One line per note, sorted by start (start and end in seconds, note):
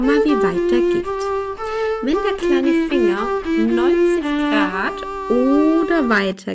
0.03 0.28 A4
0.28 0.53 G4
0.53 1.04 F4
1.04 1.56 G4
1.57 2.10 A4
2.13 2.39 G4
2.40 2.63 F4
2.63 2.89 E4
2.90 3.16 F4
3.16 3.43 G4
3.44 3.68 E4
3.68 4.21 F4
4.22 4.70 D4
4.70 6.28 G4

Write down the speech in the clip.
mal, wie weit der geht. Wenn der kleine Finger 90 Grad oder weiter